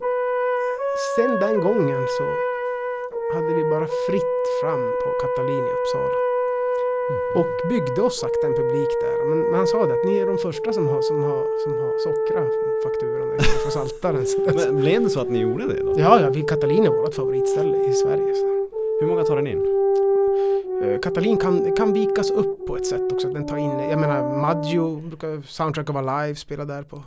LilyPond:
\new Staff \with { instrumentName = "horn" } { \time 4/4 \tempo 4 = 77 b'4 cis''4 b'2 | ais'4 b'2.~ | b'2~ b'8 ais'4.~ | ais'4. a'2~ a'8~ |
a'2 g'4. fis'8 | g'4 a'4 g'2 | a'4 g'4. fis'8 g'4~ | g'4 fis'4 d'2 | }